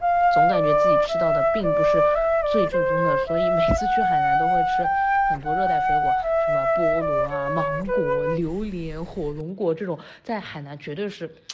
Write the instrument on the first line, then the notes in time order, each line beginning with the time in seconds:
flute
0.00 F5
0.52 D5
1.07 E5
1.62 D5
2.15 E5
2.42 D5
2.71 C5
3.26 E5
3.77 F#5
4.83 G5
5.43 F#5
6.22 E5
7.01 D5
7.29 C#5
7.86 B4